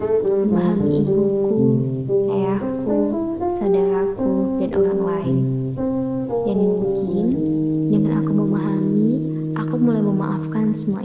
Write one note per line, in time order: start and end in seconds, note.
0.00 0.23 A3
0.23 0.49 G3
0.51 0.77 F3
0.79 1.05 D3
1.05 1.56 G3
1.56 2.07 C3
2.07 2.59 G3
2.61 2.87 C4
2.87 3.11 D4
3.11 3.37 E4
3.40 3.63 F4
3.63 4.15 G4
4.17 4.70 C4
4.74 5.23 G3
5.23 5.75 C3
5.76 6.28 C4
6.29 6.53 A#3
6.53 6.79 G#3
6.79 7.06 G3
7.07 7.31 F3
7.31 10.96 D#3